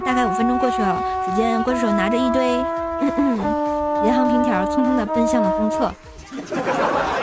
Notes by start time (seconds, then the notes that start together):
0.00 F#4
1.68 E4
3.41 D4
5.06 D#4